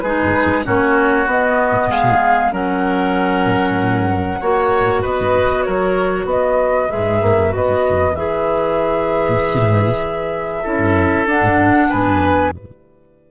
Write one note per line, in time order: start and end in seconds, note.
0.00 0.65 G#3
0.00 0.63 D#4
0.00 0.65 G#4
0.00 0.62 B4
0.63 1.26 A#3
0.63 1.26 C#4
0.63 1.89 F#4
0.63 1.29 C#5
1.26 1.89 B3
1.26 2.51 B3
1.26 1.90 D#5
1.89 2.52 G#3
1.89 2.52 G#4
1.89 2.53 F5
2.51 4.39 F#3
2.51 4.38 C#4
2.51 4.39 A#4
2.51 5.04 F#5
4.40 5.03 A#3
4.40 6.89 F#4
4.40 5.02 C#5
5.02 5.67 B3
5.02 5.64 B4
5.02 5.62 D#5
5.62 6.25 F#3
5.62 6.25 A#4
5.62 6.25 C#5
6.25 6.87 B3
6.25 10.62 B4
6.25 6.90 D#5
6.89 7.21 G#3
6.89 7.48 G#4
6.89 7.53 E5
7.21 7.52 A#3
7.48 8.11 F#4
7.48 8.15 D#5
7.55 8.14 B3
8.14 10.64 E3
8.14 10.64 G#4
8.14 11.27 E5
10.62 11.26 C#4
10.62 11.27 E4
10.62 11.87 A4
11.26 11.88 D4
11.26 12.52 D4
11.26 11.90 F#5
11.89 12.52 B3
11.89 12.52 B4
11.89 12.52 G#5